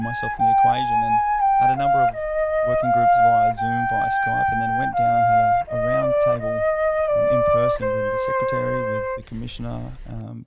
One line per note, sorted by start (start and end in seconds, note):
0.00 0.35 G#5
0.38 0.71 G5
0.71 1.40 G#5
1.40 1.75 G5
1.76 2.11 F5
2.12 2.82 D#5
2.82 3.52 F5
3.56 4.92 G5
4.92 5.63 F5
5.67 6.02 D#5
6.02 6.37 D5
6.38 7.07 D#5
7.07 7.78 D5
7.80 9.21 C5